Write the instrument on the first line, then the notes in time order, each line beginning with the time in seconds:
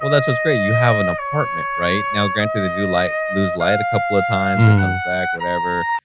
trumpet
0.00 D#5
1.18 C#5
2.38 D#5
3.59 F5
4.77 F#5
5.39 A#5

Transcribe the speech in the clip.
Well, that's what's great. You have an apartment, right? Now, granted, they do light lose light a couple of times. Mhm. It comes back, whatever.